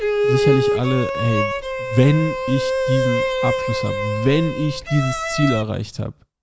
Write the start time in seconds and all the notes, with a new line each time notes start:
0.00 G#4
0.83 C#5
1.61 C5
4.85 E5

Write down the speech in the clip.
sicherlich alle, hey, wenn ich diesen Abschluss habe, wenn ich dieses Ziel erreicht habe,